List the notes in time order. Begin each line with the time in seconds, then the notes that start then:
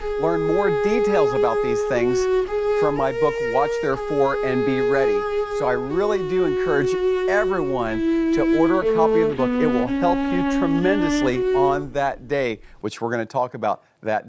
0.00 G#4
1.95 F#4
2.47 G#4
2.96 A#4
3.94 G#4
5.90 F#4
7.87 E4
8.82 A3
9.38 B3
9.87 C#4
10.82 D4
11.32 F#4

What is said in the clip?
learn more details about these things from my book, Watch Therefore and Be Ready. So I really do encourage everyone to order a copy of the book. It will help you tremendously on that day, which we're going to talk about that